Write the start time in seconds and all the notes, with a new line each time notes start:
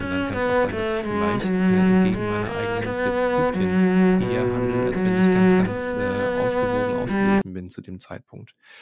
0.00 C#4
0.33 B3
0.71 A3
1.04 G#3
1.43 F#3
2.14 G#3
2.46 A#3
2.84 B3
3.53 F#3
4.21 B2
4.94 F#3
5.66 B3
7.09 G3